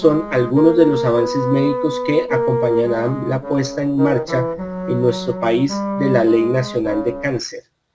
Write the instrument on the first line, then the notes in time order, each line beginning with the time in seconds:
bassoon
0.00 G#3
0.53 A#3
1.13 B3
2.27 A#3
2.84 G#3
3.40 C#3
3.96 D#3
4.26 E3
4.57 F#3
5.68 G3
6.24 G#3
6.84 C#3